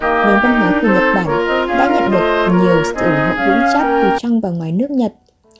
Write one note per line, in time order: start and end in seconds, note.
0.00 0.40 D#3
0.00 0.41 A#3
0.00 0.82 G4
0.00 0.40 D#5
0.41 1.25 D#4
0.41 0.62 D#4
0.41 0.85 A#4
0.62 0.83 D4
0.82 1.25 C4
0.82 1.24 A4
0.82 1.23 C5
1.23 1.46 A#3
1.23 2.95 F4
1.23 1.67 A#4
1.23 1.44 C#5
1.45 1.68 C4
1.45 1.66 D#5
1.67 2.10 C#4
1.67 1.88 G#4
1.67 2.08 F5
1.89 2.10 A#4
2.08 2.53 A3
2.08 2.51 C5
2.08 2.47 D#5
2.47 2.93 A#4
2.47 2.89 C#5
2.53 2.94 A#3
2.93 3.36 C4
2.93 3.37 D#4
2.93 3.78 G#4
2.93 3.35 D#5
3.36 3.78 C#4
3.36 4.18 C#4
3.36 3.78 F5
3.78 4.18 A#3
3.78 4.18 A#4
3.78 4.18 G5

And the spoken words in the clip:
nền văn hóa của Nhật Bản đã nhận được nhiều sự ủng hộ vững chắc từ trong và ngoài nước Nhật.